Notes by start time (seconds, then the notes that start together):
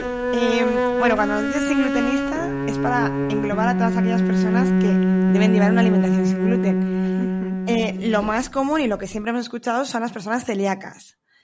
0.00 B3
1.17 C#4
2.38 C#3
3.50 F#3